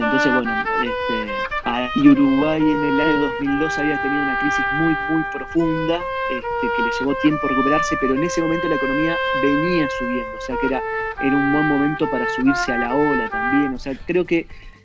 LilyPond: \new Staff \with { instrumentName = "oboe" } { \time 4/4 \tempo 4 = 140 d'4 g'8 a'8 b'4 c''8 d''16 g'16 | dis''8. d''16 c''4 ais'2 | g'1~ | g'4 b'4 c''4 ais'4~ |
ais'8 c''8 d''2 c''4~ | c''1~ | c''8 ais'8 a'4 g'2 | a'4 f'8 g'8 a'4 g'4 | }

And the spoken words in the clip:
Entonces, bueno, este, Uruguay en el año 2002 había tenido una crisis muy, muy profunda este, que le llevó tiempo recuperarse, pero en ese momento la economía venía subiendo, o sea que era, era un buen momento para subirse a la ola también. O sea, creo que